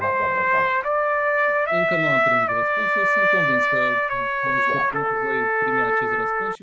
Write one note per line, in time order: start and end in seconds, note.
0.00 0.82 C5
0.84 1.66 D5
1.66 2.48 E5
2.48 4.09 D5
4.09 4.91 C#5
4.94 6.55 A4